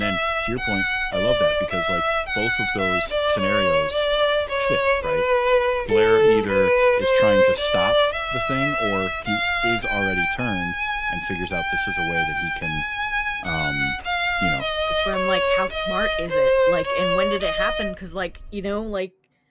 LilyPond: \new Staff \with { instrumentName = "violin" } { \time 4/4 \tempo 4 = 107 e''4 fis''4 d''4 e''4 | fis''4 e''8 d''8 cis''4 d''4 | cis''4 b'4. a'4 b'8~ | b'8 c''4 d''4 e''4.~ |
e''8 f''4 g''4 gis''4.~ | gis''8 g''2 gis''4. | fis''4 f''4 dis''4 cis''4 | dis''4 c''4 cis''4 dis''4 | }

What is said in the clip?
then to your point i love that because like both of those scenarios fit right? Blair either is trying to stop the thing or he is already turned and figures out this is a way that he can um you know. That's where i'm like how smart is it? Like and when did it happen? Because like you know like